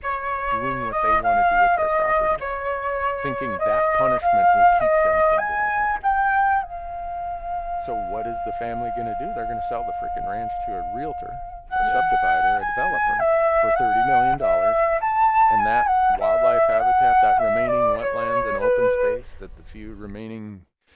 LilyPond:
\new Staff \with { instrumentName = "flute" } { \time 4/4 \tempo 4 = 100 cis''4. dis''8 f''4 dis''4 | cis''2 dis''4 f''4 | dis''4 gis''4 g''4 f''4~ | f''1~ |
f''2.~ f''8 fis''8~ | fis''4 gis''4 e''4 fis''4 | e''4 a''4 gis''8 fis''8 e''4 | fis''4 e''8 d''8 cis''4 b'4 | }